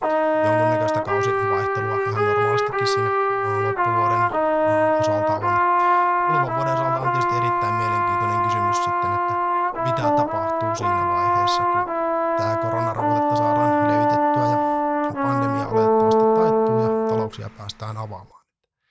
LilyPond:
\new Staff \with { instrumentName = "trombone" } { \time 4/4 \tempo 4 = 111 dis'2 g'2 | gis'4 g'2 f'4 | dis'2 f'2 | e'4 f'2.~ |
f'2 e'8 d'8 e'4 | f'2 e'2 | d'1 | cis'4 a2. | }